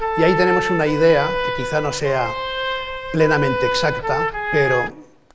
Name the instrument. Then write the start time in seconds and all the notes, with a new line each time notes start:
oboe
0.00 A4
0.85 B4
2.03 C5
3.18 B4
4.02 A4
4.32 G#4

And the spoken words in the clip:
Y ahí tenemos una idea que quizá no sea plenamente exacta, pero